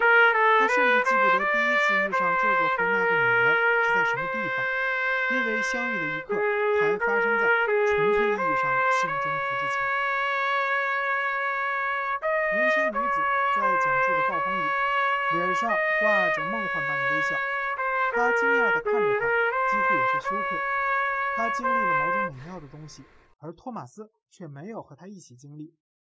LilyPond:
\new Staff \with { instrumentName = "trumpet" } { \time 4/4 \tempo 4 = 86 ais'8 a'8 b'8 c''8 d''4 c''4 | ais'2 c''2~ | c''4 gis'4 ais'4 gis'4 | c''4 cis''2.~ |
cis''4. dis''4 cis''4 c''8~ | c''8 cis''2 dis''4 cis''8~ | cis''4. c''8 ais'4 gis'8 ais'8 | c''4 cis''2 c''4 | }